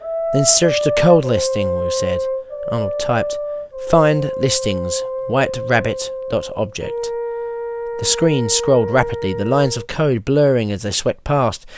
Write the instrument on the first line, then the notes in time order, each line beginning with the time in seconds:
horn
0.00 E5
0.62 D5
1.21 C5
2.49 D5
3.71 C5
6.79 A#4